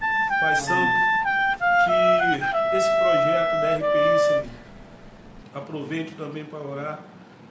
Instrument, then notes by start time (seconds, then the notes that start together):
clarinet
0.00 A5
0.29 G5
0.66 A5
1.23 G5
1.60 F5
1.87 E5
2.19 F#5
2.40 G5
2.52 E5
3.79 D5